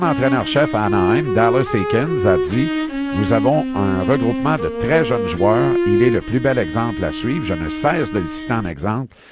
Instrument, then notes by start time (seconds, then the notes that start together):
viola
0.02 C#4
0.39 D#4
0.84 F4
1.24 F#4
1.65 G#4
2.06 F#4
2.51 D#4
2.88 C#4
3.52 C4
4.57 A#3
5.37 F4
6.20 D#4